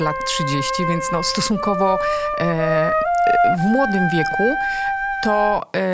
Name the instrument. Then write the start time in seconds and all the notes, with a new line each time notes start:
flute
0.00 C5
1.53 D5
2.56 D#5
3.05 F5
3.56 G5